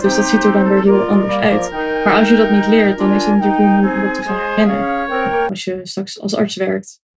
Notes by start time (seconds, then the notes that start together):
0.00 C3 D#4 G4 C5
0.43 C4
0.64 A4
0.84 A#3 F4 A#4 D5
1.07 G#3
1.26 G3 A#3
1.49 F3
1.71 D#3 D#4 G5
2.55 D#4
2.95 D4 F4 G#5
3.38 D#4 G5
3.81 C4 G#4 G#5
4.24 G#3 G#4 C5
4.65 C#4 C#5 F5
5.07 C4 A#4 G5
5.31 A#3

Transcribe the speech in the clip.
Dus dat ziet er dan weer heel anders uit. Maar als je dat niet leert, dan is het natuurlijk heel moeilijk om dat te gaan herkennen. Als je straks als arts werkt.